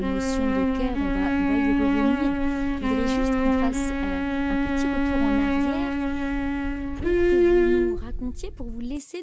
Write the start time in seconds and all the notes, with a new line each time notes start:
0.00 C4
0.94 C#4
2.81 C4
3.72 C#4
7.03 F4